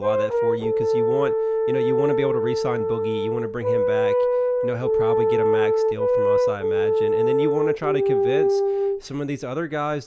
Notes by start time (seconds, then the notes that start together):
0.00 C5
0.30 A#4
0.61 A4
3.61 B4
4.81 A4
5.97 B4
6.59 A4
7.81 G4